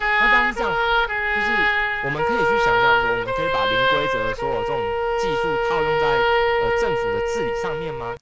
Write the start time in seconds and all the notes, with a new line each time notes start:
0.00 G#4
0.56 A#4
1.08 G#4
2.17 A#4
3.26 C5
4.37 A#4